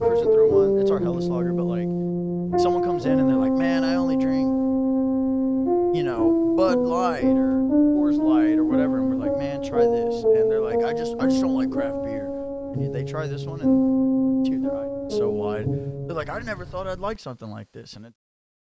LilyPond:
\new Staff \with { instrumentName = "tuba" } { \time 4/4 \tempo 4 = 119 ais8 a8 g4 f2~ | f4 f'4 c'2~ | c'2.~ c'16 f'8.~ | f'16 e'4 b4 c'4 d'8.~ |
d'16 dis'4 c'4 cis'4 ais8.~ | ais16 a4 ais4 c'4 cis'8.~ | cis'4~ cis'16 cis4.~ cis16 c'4~ | c'4 cis'4 gis4 cis4 | }